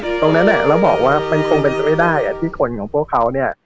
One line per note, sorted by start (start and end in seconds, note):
0.00 0.85 A#3
0.00 0.22 F4
0.00 2.50 A#4
0.00 0.83 D5
0.22 0.43 G#4
0.44 0.53 F4
0.53 0.63 G4
0.63 0.84 G#4
0.83 2.52 D#3
0.83 2.53 G4
0.83 2.50 D#5